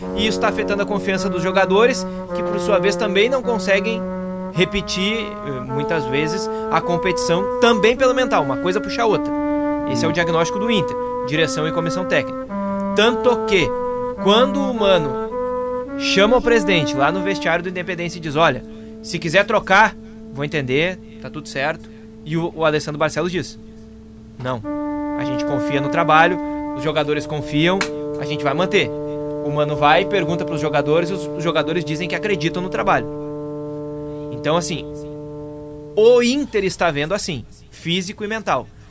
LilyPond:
\new Staff \with { instrumentName = "bassoon" } { \time 4/4 \tempo 4 = 53 fis,4 fis4 f4 fis4 | gis4 a4 b4 cis'4 | d'4 b4 c'4 g8 a8 | b8 g8 a8 b8 cis'8 d'4 a8~ |
a1~ | a4.~ a16 d'2 d16~ | d1~ | d1 | }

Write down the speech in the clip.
E isso está afetando a confiança dos jogadores, que por sua vez também não conseguem repetir, eh, muitas vezes, a competição também pelo mental. Uma coisa puxa a outra. Esse é o diagnóstico do Inter, direção e comissão técnica. Tanto que, quando o Mano chama o presidente lá no vestiário do Independência e diz: Olha, se quiser trocar, vou entender, tá tudo certo. E o, o Alessandro Barcelos diz: Não, a gente confia no trabalho, os jogadores confiam, a gente vai manter. O Mano vai, pergunta para os jogadores os, os jogadores dizem que acreditam no trabalho. Então, assim, o Inter está vendo assim, físico e mental.